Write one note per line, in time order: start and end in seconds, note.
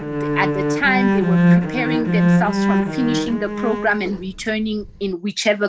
0.00 0.82 D3
0.83 1.22 G3
1.22 1.63 F3
1.64 2.05 D#3
2.06 2.45 F3
2.45 2.86 G3
2.86 3.27 D#3
3.30 4.12 G#3